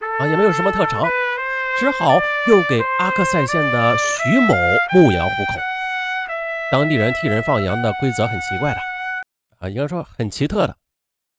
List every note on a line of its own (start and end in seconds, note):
0.01 1.02 A4
1.02 1.37 B4
1.37 2.07 C5
2.08 2.78 D5
2.78 3.47 C5
3.47 4.17 D5
4.18 4.52 E5
4.52 4.87 F5
4.88 5.57 G5
5.57 6.27 F#5
6.28 7.67 E5
7.68 9.23 F#5